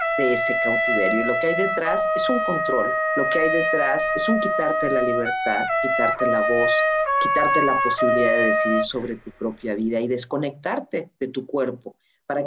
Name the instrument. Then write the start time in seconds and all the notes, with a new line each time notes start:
trumpet
0.00 E5
1.84 D#5
5.24 F#5
5.69 E5
6.19 D#5
7.05 C#5
7.98 D#5